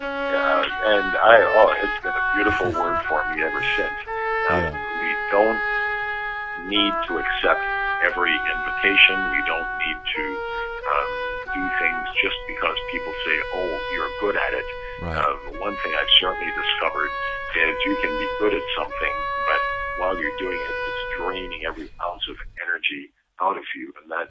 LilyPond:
\new Staff \with { instrumentName = "oboe" } { \time 4/4 \tempo 4 = 89 cis'4 fis'4 a'8 gis'8 fis'4 | e'8 fis'8 gis'4 a'4 gis'4~ | gis'2 e'8 fis'8 g'4 | fis'2. ais'4 |
b'4 fis'4 b'2~ | b'2. cis''4 | gis'4 cis''4 b'2 | cis''2 b'2 | }